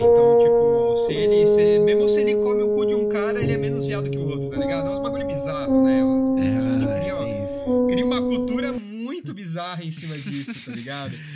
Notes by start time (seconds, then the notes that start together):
0.00 A#3
1.14 G#3
3.41 C#3
4.55 C#4
5.66 C4
6.81 C#4
7.66 B3